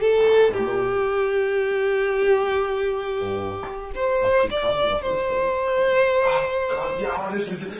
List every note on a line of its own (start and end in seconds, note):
0.00 0.53 A4
0.53 3.91 G4
3.95 4.49 C5
4.50 5.02 D5
5.02 7.17 C5